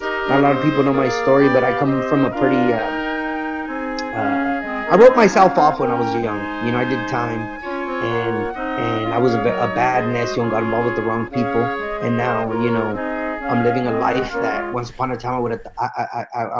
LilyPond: <<
  \new Staff \with { instrumentName = "flute" } { \time 4/4 \tempo 4 = 130 dis''2 f''4 g''8 f''8 | dis''4 f''4 g''2 | gis''4 f''4 dis''4. f''8~ | f''8 g''4 gis''2~ gis''8~ |
gis''4. fis''2 f''8~ | f''8 dis''2 cis''4.~ | cis''8 f''4 dis''4. cis''4 | dis''4 f''4 dis''4 cis''4 | }
  \new Staff \with { instrumentName = "oboe" } { \time 4/4 ais'4 c''4 d''2 | c''4 ais'2. | gis'1~ | gis'8 ais'4 c''2~ c''8~ |
c''8 cis''2 dis''4. | cis''4. c''4 gis'4.~ | gis'8 cis''4. c''4 ais'4 | gis'2~ gis'8 fis'8 f'4 | }
  \new Staff \with { instrumentName = "clarinet" } { \time 4/4 g'4. gis'4. g'4~ | g'4 f'4 dis'2~ | dis'4 cis'4 c'8 cis'8 dis'8 f'8 | dis'8 cis'4 dis'2~ dis'8~ |
dis'8 f'2 dis'4 f'8 | gis'8 ais'8 dis'8 gis'8 fis'8 f'4.~ | f'8 gis'2~ gis'8 f'4 | dis'4 cis'4 c'4 cis'8 f'8 | }
  \new Staff \with { instrumentName = "bassoon" } { \time 4/4 dis'8 d'8 c'4 ais4 b4 | c'4 d'4 dis'2 | c'4 cis'4 gis8 ais8 c'8 cis'8 | c'8 ais4 gis2~ gis8~ |
gis8 cis'8 c'8 ais4 c'4 cis'8~ | cis'8 fis4 gis4 cis4.~ | cis8 cis'4 gis4. ais4 | c'4 cis'4 gis4 ais8 gis8 | }
>>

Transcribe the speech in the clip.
not a lot of people know my story, but I come from a pretty. Um, uh, I wrote myself off when I was young. You know, I did time, and and I was a, a bad necio and got involved with the wrong people. And now you know I'm living a life that once upon a time I would I, I, I,